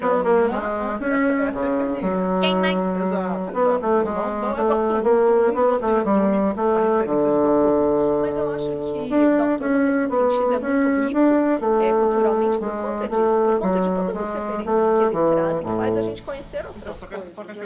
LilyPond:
\new Staff \with { instrumentName = "bassoon" } { \time 4/4 \tempo 4 = 119 b8 ais8 gis4 cis'4 cis4 | fis2. b8 a8 | gis4 a4 ais4 b8 a8 | g4 a4 d2~ |
d2 d'4 cis'4 | b4 cis'4 d'4 a4~ | a4 gis4 a4 fis4 | gis4 a4 e4 a,4 | }